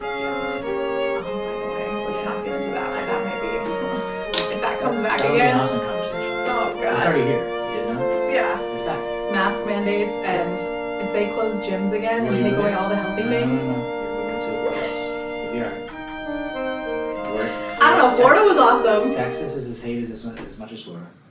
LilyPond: <<
  \new Staff \with { instrumentName = "violin" } { \time 4/4 \tempo 4 = 98 f''4 cis''4 dis''2 | f''2 dis''2 | f''4 dis''4 f''4 d''4~ | d''4 c''4 d''2 |
f''1 | g''2 f''2~ | f''2 g''2 | f''2 dis''2 | }
  \new Staff \with { instrumentName = "saxophone" } { \time 4/4 gis'4 g'4 c''2 | cis''2. c''4 | cis''4 c''2 ais'4~ | ais'4 c''4 ais'2~ |
ais'1~ | ais'1~ | ais'2. c''4~ | c''4 ais'8 gis'8 g'2 | }
  \new Staff \with { instrumentName = "horn" } { \time 4/4 cis'2 gis'2~ | gis'4 ais'2 gis'4~ | gis'2 f'2~ | f'1 |
d'1 | dis'2 d'2~ | d'2 dis'2~ | dis'4 d'4 ais2 | }
  \new Staff \with { instrumentName = "bassoon" } { \time 4/4 cis'8 c'8 ais4 gis2 | cis'8 c'8 ais8 gis8 fis4 gis4 | cis4 gis4 a4 ais4~ | ais4 a4 ais2~ |
ais1 | dis8 f8 g8 dis8 ais2~ | ais2 dis'8 d'8 c'8 ais8 | gis4 ais4 dis2 | }
>>